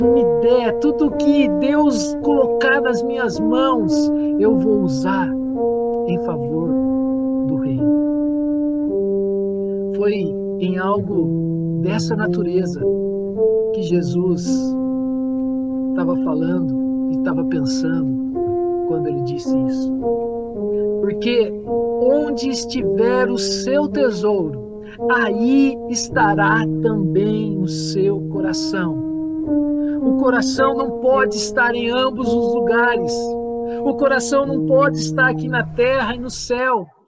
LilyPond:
\new Staff \with { instrumentName = "tuba" } { \time 4/4 \tempo 4 = 54 ais4 d'4 ais4 dis'8 d'8 | c'4 ais4 c'4 d'4 | g2 e4 f8 g8 | a8 f8 c'2.~ |
c'8 f'4 c'8 ais8 gis4 ais8~ | ais8 g4 gis4 ais4 dis8~ | dis4. dis'4 d'8 c'8 ais8 | gis4 ais2 dis4 | }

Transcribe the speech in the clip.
me der, tudo o que Deus colocar nas minhas mãos, eu vou usar em favor do reino. Foi em algo dessa natureza que Jesus estava falando estava pensando quando ele disse isso. Porque onde estiver o seu tesouro, aí estará também o seu coração. O coração não pode estar em ambos os lugares. O coração não pode estar aqui na terra e no céu.